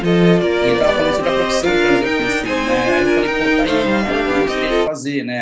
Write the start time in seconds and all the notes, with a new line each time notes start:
0.00 F3 F4 A4 D#5
0.39 A#3 A#4 D5
0.82 B3 G4 D5
1.20 C4 C5 D#5
1.61 D4 F4 A#4 F5
2.02 D#4 G5
2.23 D4
2.44 C4 C5 G#5
2.85 D4 F4
3.04 A#4
3.25 D#4 G5
3.63 A3 C5 F5
3.85 G3
4.04 A3 D4 G4
4.25 B3
4.47 C4 D#4 D#5
4.67 F4 A4